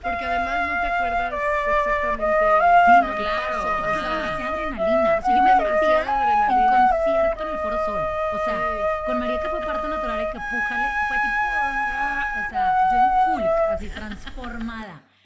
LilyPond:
\new Staff \with { instrumentName = "flute" } { \time 4/4 \tempo 4 = 139 f''2. d''4~ | d''4 dis''4 f''4 dis''4~ | dis''2. e''4 | fis''4 dis''4 gis''4 fis''4 |
e''4 dis''2.~ | dis''1 | gis''1~ | gis''4 fis''2 e''4 | }